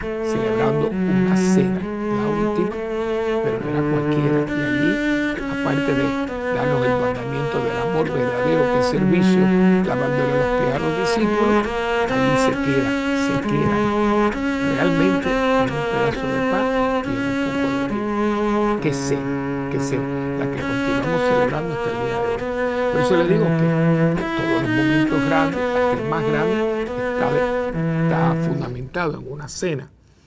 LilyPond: \new Staff \with { instrumentName = "cello" } { \time 4/4 \tempo 4 = 67 a4 fis4 gis4 a4 | d4 d'4 cis'4 b4 | ais4 b4 fis4 b4 | ais8 gis8 ais8 c'8 cis'4 gis4 |
cis'4 c'8 ais8 c'4 cis'4 | gis4 cis2 cis'8 b8 | ais4 b4 e4 e'8 dis'8 | cis'8 b8 a4 b4 e4 | }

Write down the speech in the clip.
celebrando una cena, la última, pero no era cualquiera. Y allí, aparte de darnos el mandamiento del amor verdadero, que es servicio, lavándole los pies a los discípulos, allí se queda, se queda realmente en un pedazo de pan y en un poco de vino. ¿Qué cena? ¿Qué cena? La que continuamos celebrando hasta el día de hoy. Por eso le digo que todos los momentos grandes, hasta el más grande, está, está fundamentado en una cena.